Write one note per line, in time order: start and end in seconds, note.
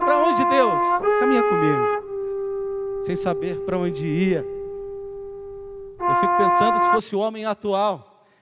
0.00 1.00 F4
1.02 2.00 G#4
2.00 5.99 G4
5.99 6.99 F4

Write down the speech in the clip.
Para onde, Deus? Caminha comigo. Sem saber para onde ia. Eu fico pensando se fosse o homem atual